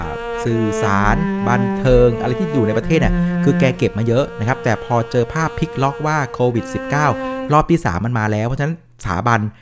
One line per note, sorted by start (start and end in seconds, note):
0.00 0.47 A#3
0.48 0.91 A3
0.91 1.85 G3
1.87 2.81 A3
2.81 3.74 F3
3.74 6.55 A#3
6.55 7.49 C4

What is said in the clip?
สื่อสารบันเทิง อะไรที่อยู่ในประเทศเนี่ยคือแกเก็บมาเยอะนะครับ แต่พอเจอภาพพลิกล็อกว่าโควิด -19 รอบที่ 3 มันมาแล้ว เพราะฉะนั้นสถาบัน